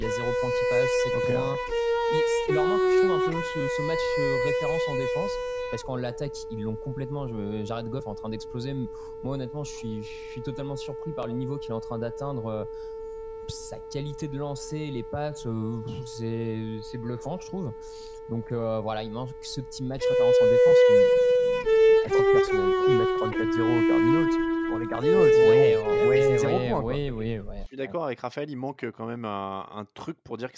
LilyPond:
\new Staff \with { instrumentName = "violin" } { \time 4/4 \tempo 4 = 72 b'2 ais'4 fis'4 | b'2. a'4~ | a'1~ | a'1~ |
a'1~ | a'1 | b'2 a'8 g'8 fis'4 | e'2 a'4 gis'4 | }